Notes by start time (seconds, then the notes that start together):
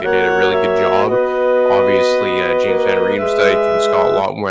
0.00 A#3 F#4 C#5 F#5
0.52 E5
1.07 B3 B4 D#5
2.66 A#3
3.17 G#3 G#4 E5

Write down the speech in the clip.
they did a really good job. Obviously, uh, James Van Riemsdyk and Scott were